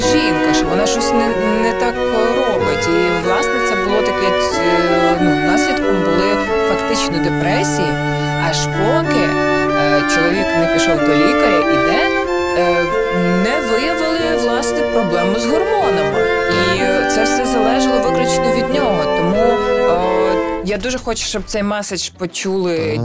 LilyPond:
<<
  \new Staff \with { instrumentName = "violin" } { \time 4/4 \tempo 4 = 93 b'4 cis''2 dis''4 | f''4 fis''4 d''4 e''4 | fis''4 e''2 fis''4~ | fis''2 a''4 g''4 |
a''8 g''8 f''4 g''4 a''8 g''8 | f''2 d''2~ | d''8 dis''8 f''4 g''4 dis''8 d''8 | c''4 d''4 e''4 c''4 | }
  \new Staff \with { instrumentName = "flute" } { \time 4/4 fis'4. gis'8 ais'4 b'4~ | b'4 cis''4 b'4 a'8 g'8 | fis'4 b'4 a'2~ | a'2 d''2 |
e''4 d''4. c''4.~ | c''2 ais'2~ | ais'4 c''4 g'2~ | g'4 a'4 b'4 a'4 | }
  \new Staff \with { instrumentName = "cello" } { \time 4/4 dis'4 cis'4 fis'2 | gis'4 fis'2 e'4 | d'2 cis'4 d'4~ | d'4. e'8 fis'4 g'8 f'8 |
e'4 a'4 g'4 f'4~ | f'1 | g'4 f'4 d'4 c'4~ | c'2 b4 e'4 | }
  \new Staff \with { instrumentName = "tuba" } { \time 4/4 b4 ais4 fis4 b4 | ais8 gis8 ais4 b4 cis'4 | d'4 g4 a4 d4~ | d2 d'2 |
cis'4 d'4 e'4 f'4 | a2 ais2 | a8 g8 a4 b4 c'4 | e4 fis4 gis4 a4 | }
>>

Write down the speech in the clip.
жінка, що вона щось не, не так робить. Робить. І власне це було таке е, ну, наслідком були фактично депресії, аж поки чоловік не пішов до лікаря і де. е, Не виявили власне проблему з гормонами, і це все залежало виключно від нього. Тому е, я дуже хочу, щоб цей меседж почули Так.